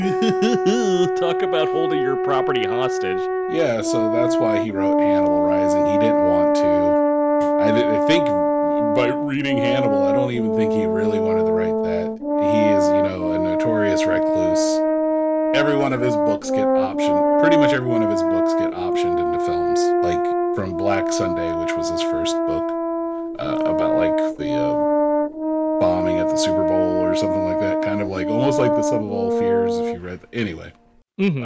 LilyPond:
\new Staff \with { instrumentName = "horn" } { \time 4/4 \tempo 4 = 64 fis'1 | e'4 d'2.~ | d'2 cis'4 a4~ | a4 d'4 dis'2~ |
dis'4 d'8 c'8 d'4 e'4 | f'2 e'2~ | e'4 dis'4 d'4 dis'4~ | dis'2 d'4 ais4 | }